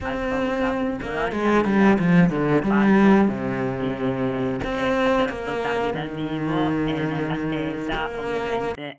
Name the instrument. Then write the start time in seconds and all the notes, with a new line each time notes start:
cello
0.00 C4
1.01 A#3
1.32 G#3
1.65 G3
1.98 F3
2.30 D3
2.62 G3
3.28 C3
4.64 C4
5.28 A#3
5.93 D#3
7.94 A#3